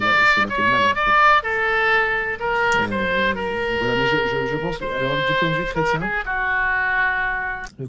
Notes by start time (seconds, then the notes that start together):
0.00 D5
0.49 C#5
0.95 D5
1.42 A4
2.39 A#4
2.90 C5
3.35 A#4
4.80 C5
5.75 A#4
6.00 G#4
6.25 F#4